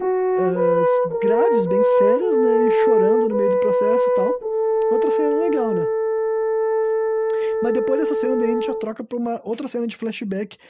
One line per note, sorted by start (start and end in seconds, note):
0.00 0.54 F#4
0.54 1.09 B4
1.11 1.66 A#4
1.66 2.20 B4
2.20 3.30 A4
3.30 4.40 B4
4.41 8.93 A4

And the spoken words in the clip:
uh, graves, bem sérias, né? E chorando no meio do processo e tal. Outra cena legal, né? Mas depois dessa cena daí a gente já troca pra uma outra cena de flashback